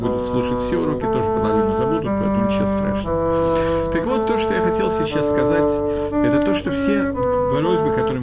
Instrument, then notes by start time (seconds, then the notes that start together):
bassoon
0.00 B2
1.00 A3
2.04 G3
3.03 E3
4.07 A3
5.09 D3
6.10 D4
6.64 C#4
7.13 B3
7.61 A3